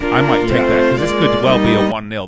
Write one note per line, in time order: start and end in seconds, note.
0.00 0.48 A#3
0.00 0.46 D4
0.00 1.47 F4
0.00 0.47 A#4
0.48 0.95 A3
0.48 0.96 C4
0.48 0.97 C5
0.95 1.43 G#3
0.95 1.92 A#3
0.95 1.45 D5
1.44 1.92 G3
1.44 1.92 D#4
1.44 1.92 D#5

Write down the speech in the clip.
I might yeah. take that because this could well be a 1 0.